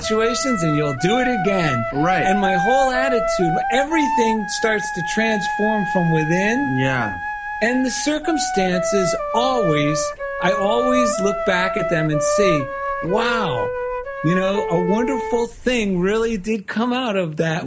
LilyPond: \new Staff \with { instrumentName = "flute" } { \time 4/4 \tempo 4 = 124 e''2 fis''4 e''4 | fis''4 g''4 e''4 fis''8 g''8 | a''4 gis''2.~ | gis''1~ |
gis''4 fis''4 e''4 d''4~ | d''4 cis''4 d''4 e''4~ | e''4 d''4 cis''4 b'4~ | b'4 cis''4 a'2 | }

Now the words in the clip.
situations and you'll do it again. Right. And my whole attitude, everything starts to transform from within. Yeah. And the circumstances always, I always look back at them and see, wow, you know, a wonderful thing really did come out of that.